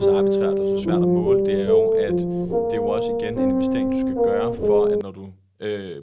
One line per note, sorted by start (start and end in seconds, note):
0.00 0.83 G3
0.85 1.24 F3
1.24 1.66 G3
1.66 2.07 A3
2.07 2.49 F3
2.52 3.35 A#3
3.36 4.16 C4
4.16 4.57 A#3
4.61 5.01 G#3